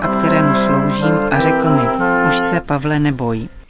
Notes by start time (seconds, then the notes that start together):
0.00 C3 G3 E4 C5
0.98 D3 F4
1.30 E3 C4 G4 A#4
1.64 C3 E4
1.97 F3 F4 A4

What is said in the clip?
a kterému sloužím a řekl mi, už se Pavle neboj,